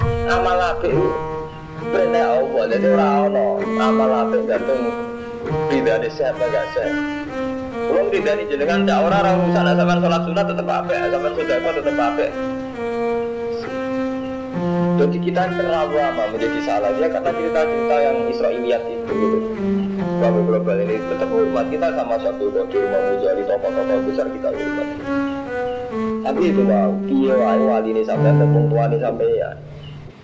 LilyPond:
\new Staff \with { instrumentName = "double bass" } { \time 4/4 \tempo 4 = 66 ais4 dis4 ais4 g4 | a4 ais4 dis4 dis'8 d'8 | c'8 ais8 gis8 g8 f2 | f'8 e'8 d'8 c'8 ais4 c'4 |
f4 f'8 e'8 d'8 c'8 ais4~ | ais4 a8 g8 f4 c'4~ | c'4 b4 c'4 d'8 cis'8 | b8 a8 g4 a4 d4 | }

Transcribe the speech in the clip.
Amal apik perintah Allah. Jadi orang ono amal apik gantung ridane sehat apa enggak sehat. Kalau ridani jenengan cak orang orang urusan, sampean sholat sunat tetap apik, sampean sudah tetap apik. Jadi kita terlalu lama menjadi salah dia karena cerita-cerita yang Israiliyat itu gitu. Kami global ini tetap hormat kita sama satu Qadir, Imam Ghazali, tokoh-tokoh besar kita hormat. Tapi itu mau, piye wae wali ini sampean dan mung tuane ya.